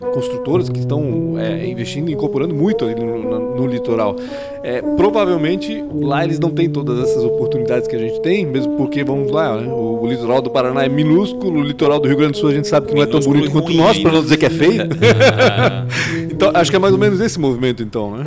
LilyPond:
\new Staff \with { instrumentName = "tuba" } { \time 4/4 \tempo 4 = 112 b4 b,4 e4 fis4 | gis4 ais4 b2 | cis'4 d'2 d4~ | d4 a2. |
d'4 gis4 ais2 | b2 a4 gis4 | a8 gis8 fis8 e8 dis4 e4 | a,4 b,4 e8 dis8 cis8 c8 | }